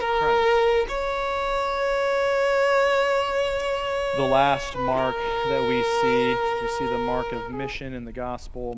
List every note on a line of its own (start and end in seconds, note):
0.00 0.86 A#4
0.88 4.74 C#5
4.74 4.95 B4
4.97 7.51 A#4
7.51 7.72 G#4